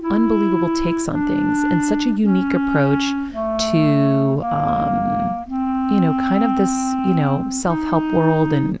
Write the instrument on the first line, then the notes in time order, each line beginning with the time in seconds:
clarinet
0.00 E4
1.08 D4
2.23 C#4
3.31 A3
4.38 A#3
5.47 C4
7.65 D#4